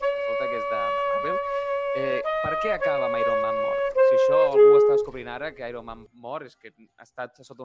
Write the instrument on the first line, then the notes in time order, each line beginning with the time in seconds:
saxophone
0.00 C#5
2.23 D#5
2.78 C#5
3.94 C5
4.50 G#4